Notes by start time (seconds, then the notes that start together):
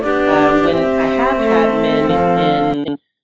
0.00 B3 D4 G4 D5
0.71 C4 E5
1.37 A3 A4
2.06 F3 F5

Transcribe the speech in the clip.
uh, when I have had men in